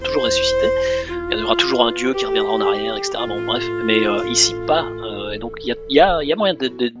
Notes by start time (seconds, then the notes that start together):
0.00 C5
1.08 F4
2.12 G4
3.16 F4